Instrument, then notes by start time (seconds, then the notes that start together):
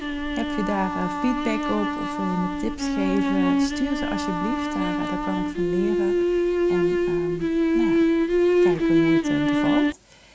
viola
0.00 D4
2.78 C#4
3.69 D4
5.55 F4
7.40 E4
8.28 F4
8.79 E4
9.23 D4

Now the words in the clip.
Heb je daar uh, feedback op of wil je me tips geven? Stuur ze alsjeblieft, daar, uh, daar kan ik van leren. En um, nou ja, kijken hoe het uh, bevalt.